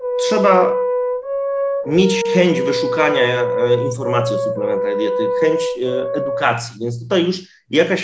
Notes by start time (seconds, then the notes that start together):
0.00 B4
1.22 C#5
1.84 A#4
2.44 B4
3.97 C#5
4.55 B4
5.84 C#5